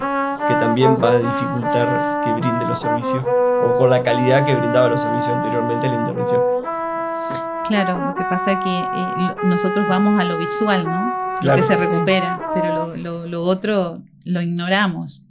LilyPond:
\new Staff \with { instrumentName = "trombone" } { \time 4/4 \tempo 4 = 149 cis'4 d'4 a8 b8 cis'4 | d'2 e'4 d'8 c'8 | b2 d'2~ | d'2.~ d'16 b8.~ |
b8 e'2~ e'8. fis'8 cis'16~ | cis'16 fis'2. gis'8.~ | gis'2. fis'4~ | fis'8 gis'16 a'16 gis'4 fis'8. e'16 dis'4 | }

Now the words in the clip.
Que también va a dificultar que brinde los servicios o con la calidad que brindaba los servicios anteriormente la intervención. Claro, lo que pasa es que eh, nosotros vamos a lo visual, ¿no? Lo que se recupera, pero lo, otro lo ignoramos.